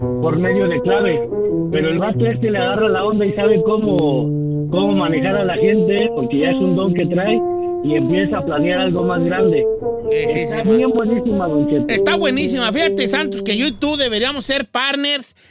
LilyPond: \new Staff \with { instrumentName = "tuba" } { \time 4/4 \tempo 4 = 141 b,4 b4 ais4 gis8 e8 | fis4 b,4 b8 a8 gis4 | a4 d2 d'4 | c'8 ais8 a4 ais4 c'4 |
f4 f'4. e'8 d'8 cis'8 | d'8 c'8 ais8 c'8 a4 ais8 a8 | ais4 a4 b8 cis'8 d'4 | g4 fis4 g2 | }